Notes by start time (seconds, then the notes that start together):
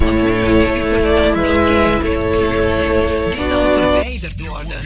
0.00 A2 E4 A4 C#5
0.66 A3
1.03 D5
1.32 G#3 B4 E5
2.02 A3 A4 C#5
3.36 B3 D4 F#4 D5